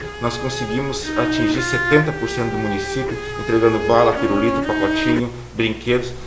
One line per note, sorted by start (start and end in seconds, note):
0.00 1.03 G#4
1.03 1.55 D#4
1.58 2.04 F4
2.04 3.08 G4
3.09 4.13 G#4
4.15 4.64 C#4
4.64 5.15 D#4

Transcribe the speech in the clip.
nós conseguimos atingir 70% do município entregando bala, pirulito, pacotinho, brinquedos